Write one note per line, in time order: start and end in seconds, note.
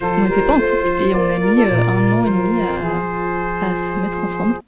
0.00 0.27 F3
0.00 4.61 F4
0.00 0.28 A4
0.00 1.12 C5
0.27 0.55 G3
0.27 0.56 A#4
0.55 0.82 A3
0.55 1.40 C5
0.82 1.10 F3
1.12 1.69 A#3
1.12 2.24 D5
1.40 1.54 A#4
1.54 1.68 A4
1.69 2.24 A#2
1.69 2.80 A#4
2.24 4.61 F3
2.24 4.61 C5
2.80 4.61 G#4